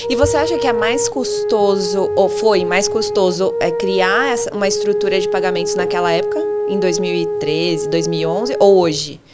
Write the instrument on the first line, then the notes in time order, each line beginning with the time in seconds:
horn
0.00 A#4
1.12 G#4
3.39 A#4
4.50 G#4